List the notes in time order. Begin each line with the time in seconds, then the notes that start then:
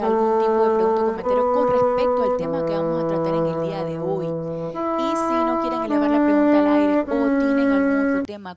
0.00 A3
1.22 B3
2.39 E3
4.73 E4
5.88 D4
7.05 C#4